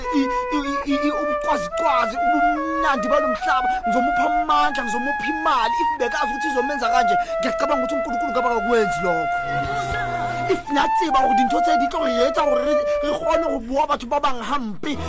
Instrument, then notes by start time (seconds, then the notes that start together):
flute
0.02 B4
0.62 C#5
0.89 D5
1.70 E5
2.14 F5
2.55 C#5
2.95 D#5
3.38 F#5
3.82 F5
4.47 F#5
4.68 G#5
5.55 A#5
5.97 G#5
6.82 F5
7.25 E5
8.07 F5
10.64 A5
11.09 G5
11.48 F5
11.91 E5
12.34 D5
13.19 E5